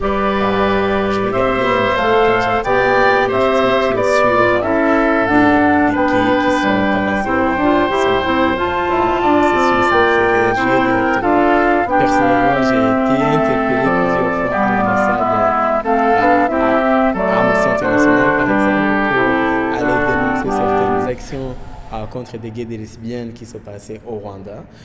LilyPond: <<
  \new Staff \with { instrumentName = "flute" } { \time 4/4 \tempo 4 = 91 d''2 e''4 f''4 | g''4 e''4 d''4 e''4 | fis''4 g''2.~ | g''4 a''2 g''4~ |
g''4 f''4 g''8 f''8 e''4~ | e''4 d''2 e''4 | f''4 e''4 d''4 c''4 | b'8 a'2~ a'8 g'4 | }
  \new Staff \with { instrumentName = "oboe" } { \time 4/4 b'2 c''2 | d''4 c''4 d''4 a'4~ | a'4 b'2 c''4~ | c''2 d''2 |
c''8 ais'8 a'4 g'2 | a'2 g'8 f'8 e'4 | a'4 g'4 a'4 fis'4 | g'2 fis'4 d'4 | }
  \new Staff \with { instrumentName = "clarinet" } { \time 4/4 g'2. a'4 | g'2~ g'8 f'8 e'4 | d'2. e'8 f'8 | g'8 e'8 f'2. |
e'4 f'4 d'4 c'4~ | c'2 b2 | c'8 d'8 e'8 c'8 a4 d'4~ | d'4 e'4 d'8 c'8 b4 | }
  \new Staff \with { instrumentName = "bassoon" } { \time 4/4 g2 c'8 b8 a4 | b4 c'4 b4 cis'4 | d'4 b4 g4 c'8 d'8 | e'8 c'8 f'8 e'8 d'8 c'8 ais4 |
c'4 d'4 b4 c'4 | a4 f4 g4 gis4 | a8 b8 c'4 fis4 d4 | g4 c4 d4 g,4 | }
>>